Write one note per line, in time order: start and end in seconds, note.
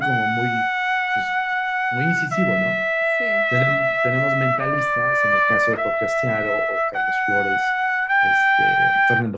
0.00 2.30 F#5
2.30 4.59 E5
4.59 5.74 D5
5.76 6.92 E5
6.93 8.08 F#5
8.08 9.23 G5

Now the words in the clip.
como muy, pues, muy incisivo, ¿no? Sí. Tenemos, mentalistas, en el caso de Jorge Astiaro o Carlos Flores, este, Fernando